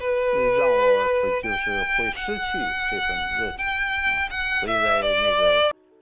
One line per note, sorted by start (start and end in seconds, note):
0.00 1.42 B4
1.42 2.13 G5
2.15 3.57 F#5
3.57 4.29 G5
4.30 4.66 F#5
4.67 5.02 E5
5.02 5.71 D5